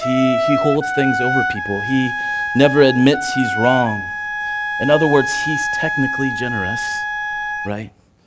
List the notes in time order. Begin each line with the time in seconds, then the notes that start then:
0.00 E5
0.79 F#5
1.54 G#5
3.11 F#5
3.85 G#5